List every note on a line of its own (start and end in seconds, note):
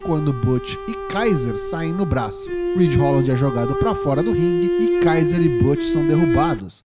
0.01 2.46 G4
2.46 3.28 F4
3.31 4.13 G4
4.13 5.75 F4
5.75 6.58 E4